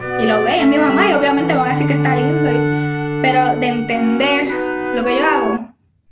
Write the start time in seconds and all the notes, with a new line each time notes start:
0.00 B3 F#4 D5
0.54 A3 C#4 A4 E5
0.86 G3
1.12 F#3 F#5
1.40 E3
1.67 D3 D4
3.90 A#3 C#4 F#4
4.46 B3 D#4 B4
5.02 E4 G4 C#5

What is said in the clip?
Y lo ve, es mi mamá y obviamente va a decir que está lindo. pero de entender lo que yo hago,